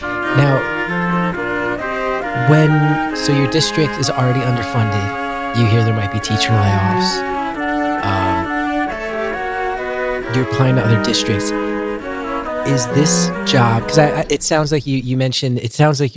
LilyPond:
<<
  \new Staff \with { instrumentName = "flute" } { \time 4/4 \tempo 4 = 135 d''2 c''4 ais'4 | dis''4 f''4 g''4 gis''4~ | gis''4 f''2.~ | f''2 fis''4 a''4 |
gis''4 fis''4 a''4 fis''4 | e''4 fis''4 dis''4 cis''4 | dis''4 b'2 cis''4 | dis''4 cis''2 b'4 | }
  \new Staff \with { instrumentName = "trumpet" } { \time 4/4 f'4 ais'4 a'4 f'4 | c''4 ais'2 gis'4 | c''4 cis''2.~ | cis''1~ |
cis''8. b'16 a'2~ a'8 d''8 | cis''2 b'4 ais'8 gis'8 | ais'4 gis'2 fis'8 e'8 | dis'4 gis'4 ais'4 dis'4 | }
  \new Staff \with { instrumentName = "cello" } { \time 4/4 d'8 dis'8 f'4. dis'8 d'4 | g'4 f'4 dis'2 | gis'1~ | gis'2 cis'4 fis'4~ |
fis'8 e'8 d'4 e'4 d'4 | a'8 g'8 fis'2 g'8 gis'8 | dis'2. cis'4 | b2 ais4 b4 | }
  \new Staff \with { instrumentName = "cello" } { \time 4/4 ais,8 c8 d8 dis8 f4 ais,4 | c'4 d'4 dis'4 c'4 | gis4 cis'2.~ | cis'2 a8 gis8 fis4 |
cis'4 d'4 cis'4 d'4 | a4 ais4 b4 e'4 | g4 gis2 ais4 | b4 f4 g4 gis4 | }
>>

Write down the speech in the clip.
Now, when so your district is already underfunded, you hear there might be teacher layoffs. Um, you're applying to other districts. Is this job because I, I it sounds like you you mentioned it sounds like